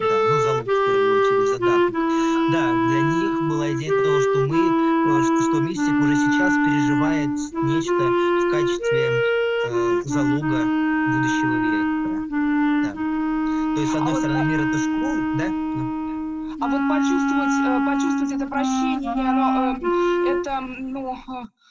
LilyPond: \new Staff \with { instrumentName = "clarinet" } { \time 4/4 \tempo 4 = 94 a'4 g'4. f'8 e'4~ | e'2 g'4 e'4~ | e'4 d'2~ d'8. e'16~ | e'16 f'4. ais'4. f'8 d'16~ |
d'16 dis'2. d'8.~ | d'16 dis'2.~ dis'8.~ | dis'2 cis'2~ | cis'4 c'8. ais16 c'4 f'4 | }